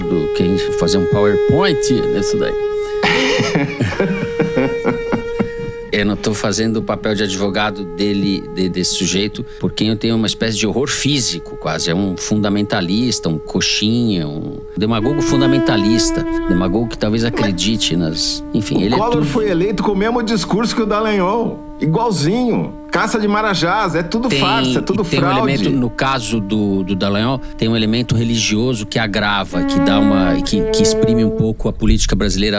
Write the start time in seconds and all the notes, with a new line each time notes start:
0.00 G#4
3.95 A#4
5.90 G#4
15.00 E4
16.94 D4
29.51 C#4
30.50 A3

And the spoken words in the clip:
do quem fazer um PowerPoint nisso daí. Eu não estou fazendo o papel de advogado dele, de- desse sujeito, por quem eu tenho uma espécie de horror físico, quase. É um fundamentalista, um coxinha, um demagogo fundamentalista. Demagogo que talvez acredite nas. Enfim, o ele é Collor tudo. foi eleito com o mesmo discurso que o Dallagnol. Igualzinho. Caça de Marajás. É tudo farsa, é tudo tem fraude. um elemento, no caso do, do Dallagnol, tem um elemento religioso que agrava, que dá uma. que, que exprime um pouco a política brasileira